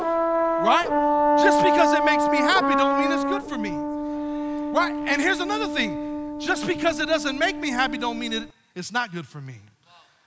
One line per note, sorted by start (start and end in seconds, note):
0.00 0.85 E4
0.85 2.54 D4
2.59 3.43 C#4
3.43 8.50 D4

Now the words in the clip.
Right? Just because it makes me happy don't mean it's good for me. Right? And here's another thing. Just because it doesn't make me happy don't mean it, it's not good for me.